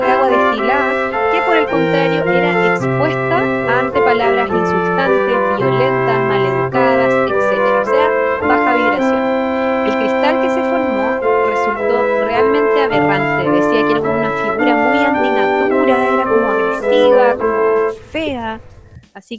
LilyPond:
<<
  \new Staff \with { instrumentName = "trumpet" } { \time 4/4 \tempo 4 = 107 c''8 d''8 e''4 f''4 g''4 | f''4 e''2 f''8 e''8 | d''2 c''2 | e''4 d''4 c''4 f''4 |
g''1 | f''4 e''4 c''4 f''4 | d''4 e''4 f''4 g''4 | e''4 d''4 e''8 d''8 c''4 | }
  \new Staff \with { instrumentName = "horn" } { \time 4/4 g'4 c''2.~ | c''1~ | c''4 b'4 g'2 | c''4 b'4 c''4 a'8 b'8 |
c''1~ | c''4 b'4 a'2~ | a'2. g'4~ | g'4 a'4 b'4 a'4 | }
  \new Staff \with { instrumentName = "trombone" } { \time 4/4 e'8 f'8 g'4 a'4 ais'4~ | ais'8 a'8 g'2 f'8 g'8 | a'4 g'8 f'8 e'2 | g'4. f'8 e'4 f'4 |
e'1 | f'4 e'2 d'8 e'8 | f'4 e'4 d'2 | c'2 b4 e'4 | }
  \new Staff \with { instrumentName = "tuba" } { \time 4/4 c'2 a4 e4 | f4 c4 c'8 b8 a8 g8 | f4 g4 c2 | c'4 g4 a4 d'4 |
c'1 | a4 gis4 a4 d4 | d'4 cis'4 d'4 b4 | c'4 a4 gis4 a4 | }
>>